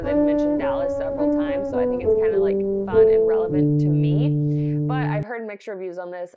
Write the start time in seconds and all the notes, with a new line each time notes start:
0.03 D4
0.59 C#4
1.17 D4
1.45 C#4
1.72 B3
2.04 A3
2.31 G3
2.92 A3
3.49 D3